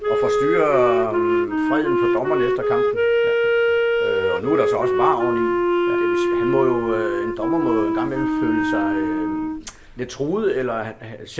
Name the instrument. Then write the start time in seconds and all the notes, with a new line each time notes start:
clarinet
0.00 G#4
0.68 F#4
1.10 F4
1.46 D#4
1.82 F4
2.21 F#4
2.58 G#4
2.93 A#4
4.42 G#4
4.78 F#4
5.16 F4
7.38 E4
8.11 D#4